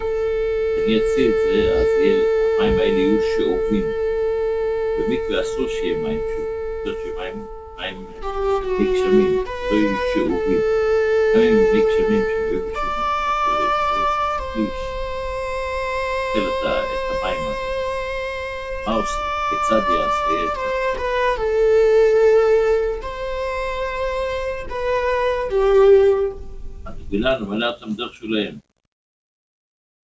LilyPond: \new Staff \with { instrumentName = "viola" } { \time 4/4 \tempo 4 = 73 a'1~ | a'1~ | a'2 g'8 fis'4 b'8~ | b'8 a'2. d''8~ |
d''4. c''2~ c''8~ | c''2. d''4~ | d''4 c''8 b'8 a'2 | c''2 b'4 g'4 | }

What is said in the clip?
כשאני אוציא את זה, אז יהיה, המים האלה יהיו שאובים. במקווה אסור שיהיה מים שאובים, צריך שיהיה מים, מים מי גשמים, שלא יהיו שאובים. גם אם מי גשמים שהיו שאובים, משהו, היו פליש. נוצל את, המים האלה. מה עושים? כיצד יעשה את זה? הגבילה נמלא אותם דרך שוליהם.